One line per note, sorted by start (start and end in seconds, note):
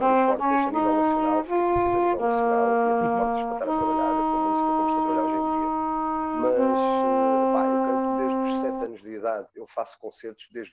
0.00 0.36 C4
0.37 0.71 C#4
0.71 1.43 D#4
1.46 2.16 F4
2.16 3.60 A#3
3.62 6.52 D#4
6.53 8.86 C4